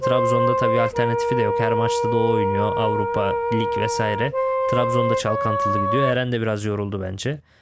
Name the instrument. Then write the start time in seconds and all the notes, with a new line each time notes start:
saxophone
0.00 C5
0.92 A#4
4.32 C5
5.23 C#5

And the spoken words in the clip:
Trabzon'da tabii alternatifi de yok. Her maçta da o oynuyor. Avrupa, Lig vesaire. Trabzon'da çalkantılı gidiyor. Eren de biraz yoruldu bence.